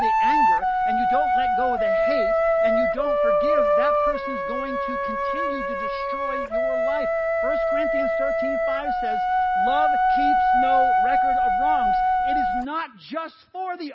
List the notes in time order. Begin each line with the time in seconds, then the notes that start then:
0.00 A5
0.59 F#5
1.77 E5
2.96 D5
4.12 C#5
6.50 E5
8.80 F#5